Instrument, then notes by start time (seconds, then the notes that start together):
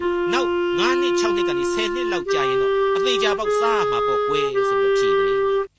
clarinet
0.00 F4
2.25 G4
3.42 G#4
4.52 G4